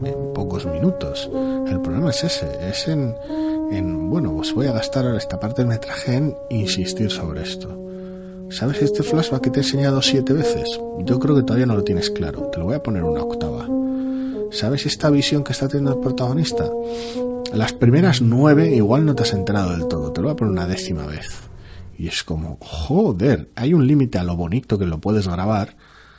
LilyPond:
\new Staff \with { instrumentName = "tuba" } { \time 4/4 \tempo 4 = 91 cis4 cis'4 c'4 cis'4~ | cis'4 dis'2 cis'4~ | cis'2 fis2~ | fis4~ fis16 gis8 ais8 c'8 cis'8 c'8 ais16~ |
ais8. c'4 gis4 cis'4 ais16~ | ais8. c'4 gis4 cis'4~ cis'16 | b4 ais4 b4 b,4 | gis4 ais4 b4 fis4 | }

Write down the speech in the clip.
en pocos minutos. El problema es ese, es en, en, bueno, pues voy a gastar ahora esta parte del metraje en insistir sobre esto. ¿Sabes este flashback que te he enseñado siete veces? Yo creo que todavía no lo tienes claro. Te lo voy a poner una octava. ¿Sabes esta visión que está teniendo el protagonista? Las primeras nueve igual no te has enterado del todo. Te lo voy a poner una décima vez. Y es como, joder, hay un límite a lo bonito que lo puedes grabar,